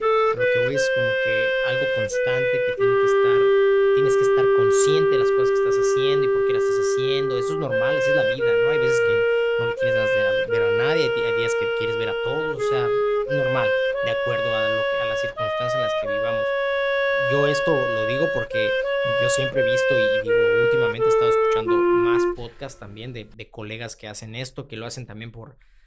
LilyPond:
\new Staff \with { instrumentName = "clarinet" } { \time 4/4 \tempo 4 = 86 a'8 b'8 c''2 b'4 | g'1~ | g'2. c''4 | ais'2 c''4 ais'4~ |
ais'2 gis'4 c''4 | cis''2 dis''4 cis''4~ | cis''2~ cis''8 c''8 cis''4 | c''4 ais'4 a'4 f'4 | }